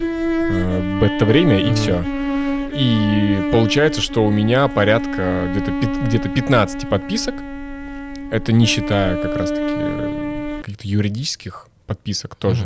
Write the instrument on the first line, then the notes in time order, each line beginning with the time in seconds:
viola
0.00 E4
0.68 D4
2.02 C#4
2.70 D4
4.06 C#4
8.60 D4